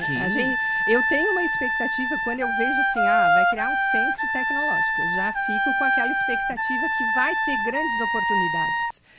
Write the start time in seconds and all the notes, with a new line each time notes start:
0.00 A5
2.40 G5
2.95 F5
3.56 G5
4.17 A5
5.34 G5
6.55 A5
7.73 A#5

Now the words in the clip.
Sim. A gente, eu tenho uma expectativa quando eu vejo assim, ah, vai criar um centro tecnológico. Eu já fico com aquela expectativa que vai ter grandes oportunidades,